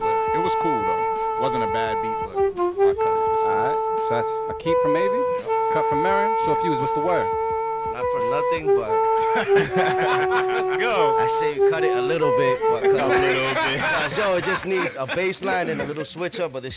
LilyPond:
\new Staff \with { instrumentName = "saxophone" } { \time 4/4 \tempo 4 = 143 a'1~ | a'4. g'8 f'8 g'8 a'4~ | a'2. b'4~ | b'4 a'2.~ |
a'2. b'4~ | b'8 g'8 a'4. g'8 fis'4~ | fis'2 a'4. g'8 | fis'4 b'4 a'8 g'8 fis'4 | }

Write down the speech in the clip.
But it was cool though. wasn't a bad beat, but I cut it. This All right. So that's a keep from Mavy. Yep. Cut from Marin. Short Fyuz. What's the word? not for nothing, but Let's go. I say cut it a little bit, but cut a little bit. Cause yo, it just needs a bass line and a little switch up, but this